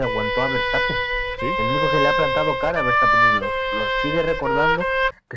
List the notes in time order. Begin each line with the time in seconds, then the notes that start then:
0.02 B4
1.37 C5
2.74 D5
3.41 C5
4.43 A#4
4.79 C5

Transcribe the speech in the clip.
aguantó a Verstappen. Sí. El único que le ha plantado cara a Verstappen y los, los sigue recordando, que